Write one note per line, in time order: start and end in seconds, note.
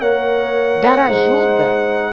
0.00 1.07 A#3
0.00 1.07 A#4
0.00 1.06 C#5
0.00 2.12 F#5
1.06 2.12 G#3
1.06 2.12 D#4
1.06 2.12 C5